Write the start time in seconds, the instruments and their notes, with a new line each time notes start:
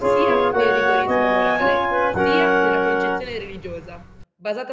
0.00 tuba C#4, trombone F4, clarinet G#4 C#5
0.27 tuba B3
0.51 tuba A#3, trombone F#4, clarinet C#5 F#5
1.06 tuba B3, clarinet D#5 G#5
1.59 tuba C#4, trombone F4, clarinet C#5
1.90 clarinet B4
2.14 tuba F#3, trombone C#4, clarinet A#4 F#5